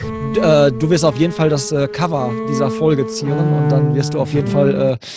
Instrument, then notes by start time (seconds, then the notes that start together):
double bass
0.01 A3
1.09 G#3
2.18 A3
3.26 D3
4.36 G3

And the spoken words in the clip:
äh, du wirst auf jeden Fall das äh, Cover dieser Folge zieren und dann wirst du auf jeden Fall